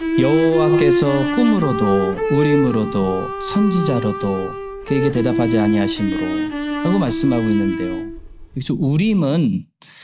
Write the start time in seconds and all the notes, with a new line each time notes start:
0.00 E4
0.52 F4
1.04 D4
1.59 G4
2.17 A4
2.68 G4
4.86 A4
5.15 E4
5.96 D#4
6.50 D4
7.08 E4